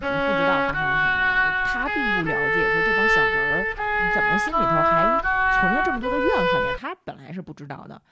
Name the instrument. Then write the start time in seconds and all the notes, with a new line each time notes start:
oboe
0.01 C#4
0.73 F#4
1.86 G#4
2.25 A4
3.77 G#4
4.51 E4
5.22 F#4
6.02 B4